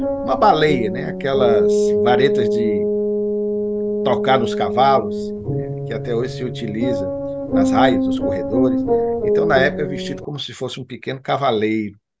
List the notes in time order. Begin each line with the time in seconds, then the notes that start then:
0.00 C#4
0.67 F#3
1.33 G#3
5.48 C#3
6.80 C#4
7.51 C4
8.20 C#4
8.52 C4
8.87 A#3
9.20 G#3
9.53 F#3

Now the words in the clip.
uma baleia, né? aquelas varetas de tocar nos cavalos, né? que até hoje se utiliza nas raias, nos corredores. Então, na época, vestido como se fosse um pequeno cavaleiro,